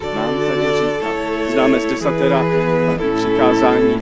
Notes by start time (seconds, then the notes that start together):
0.00 D3 F#4 A4 D5
1.00 A3 E4 C#5
1.99 E3 G#4 B4
2.51 B3
2.98 A2 C#4 E4 A4